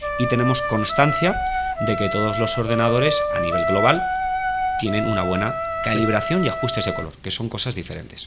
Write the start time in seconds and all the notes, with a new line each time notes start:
0.01 D5
0.88 E5
1.30 F#5
1.75 E5
2.65 D5
3.51 E5
3.93 F#5
4.84 E5